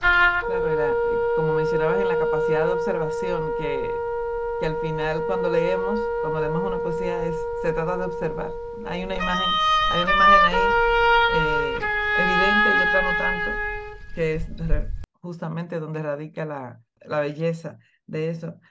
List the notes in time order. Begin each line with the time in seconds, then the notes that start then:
0.02 F4
0.42 A#4
9.19 D#5
10.06 D5
10.51 A#4
11.80 G#4